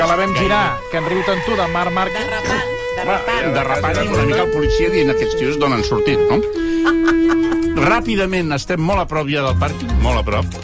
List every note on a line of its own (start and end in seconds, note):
0.00 0.78 C#5
0.78 4.07 B4
4.09 5.73 A4
5.73 6.55 G#4
6.55 8.19 E4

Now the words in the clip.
Que la vam girar, que en riu tant tu, de Marc Márquez. Derrapant, derrapant. ja- derrapant i una mica el policia dient aquests tios d'on han sortit, no? Ràpidament estem molt a prop ja del pàrquing, molt a prop,